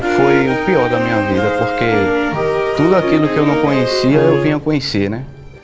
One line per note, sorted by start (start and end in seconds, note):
0.00 0.44 D4
0.00 0.44 F4
0.00 0.89 A#4
0.00 0.45 F5
0.44 1.89 D#4
0.44 0.90 D#4
0.44 1.34 G5
0.89 1.32 C4
0.89 1.88 C5
1.32 1.88 G#3
1.32 2.34 F5
1.88 2.32 A#3
1.88 2.34 D4
1.88 3.21 A#4
2.32 2.76 D#3
2.32 2.76 G4
2.32 4.12 D#5
2.76 3.00 D#4
2.76 2.98 F#4
2.99 3.21 C#4
2.99 3.22 F4
3.21 3.44 C4
3.21 3.66 D#4
3.21 3.45 G#4
3.45 3.67 A#3
3.45 3.67 A#4
3.66 4.09 G#3
3.66 3.87 G#4
3.66 4.11 C5
3.87 4.09 F#4
4.09 4.54 C#3
4.09 4.58 F4
4.09 4.57 G#4
4.09 4.58 C#5